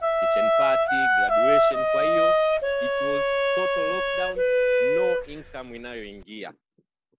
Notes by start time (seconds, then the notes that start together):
0.00 E5
0.87 F#5
1.29 E5
1.72 D#5
2.61 C#5
4.36 B4